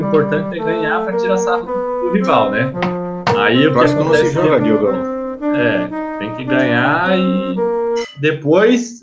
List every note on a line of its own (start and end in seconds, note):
0.00 0.54 G3
0.57 1.10 A3
1.10 1.64 A#3
1.65 2.18 B3
2.19 2.72 C4
2.72 3.25 F3
3.25 3.52 A#3
3.52 3.78 C4
3.78 4.05 D4
4.05 4.32 A#3
4.33 4.58 D#4
4.58 4.85 D4
4.85 5.38 C4
5.39 5.90 D4
5.90 6.43 D#4
6.46 6.99 D4
7.03 7.55 C4
7.55 8.05 A#3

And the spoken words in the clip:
importante é ganhar para tirar sarro do, do, rival, né? Aí o que acontece não se joga, Diogão. É, tem que ganhar e depois